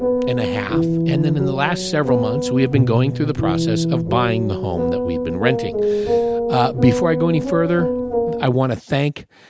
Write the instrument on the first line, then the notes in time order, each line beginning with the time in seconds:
tuba
0.00 B3
0.70 E3
1.38 F#3
2.04 B3
2.73 B2
3.38 E3
4.08 F#3
4.75 B3
5.40 A#3
5.72 G#3
6.06 A#3
6.77 B3
7.44 C#4
7.77 B3
8.11 A#3